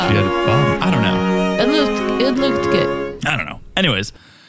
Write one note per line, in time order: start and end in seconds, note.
0.00 0.43 A#3
0.00 1.58 C#4
0.00 0.79 F4
0.00 0.78 C#5
0.43 0.79 G#3
0.79 1.57 F#3
0.79 1.57 A#4
0.79 2.36 D#5
1.57 2.33 G#3
1.57 2.36 C4
1.57 1.96 G#4
1.99 2.36 F#4
2.33 3.11 C#3
2.33 3.16 G#3
2.33 3.14 F4
2.33 3.14 C#5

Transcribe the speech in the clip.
then she had a bottom. I don't know. It looked, it looked good. I don't know. Anyways,